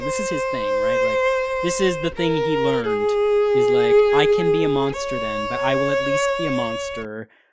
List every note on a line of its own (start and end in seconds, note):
0.00 2.12 C5
2.16 2.83 A#4
2.83 4.92 G#4
4.92 7.04 C#5